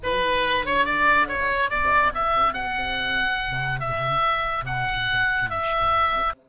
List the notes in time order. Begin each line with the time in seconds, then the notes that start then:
0.03 B4
0.65 C#5
0.85 D5
1.28 C#5
1.70 D5
2.14 E5
2.53 F#5
3.80 E5
4.66 F#5
5.49 E5